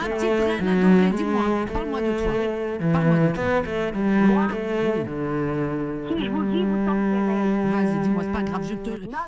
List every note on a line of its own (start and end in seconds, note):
0.03 0.59 A3
0.60 1.11 F#3
1.11 1.67 G#3
1.68 2.79 A3
2.79 3.35 E3
3.35 3.63 B3
3.65 3.93 A3
3.93 4.49 G3
4.51 5.05 A3
5.05 6.16 D3
6.16 8.97 G3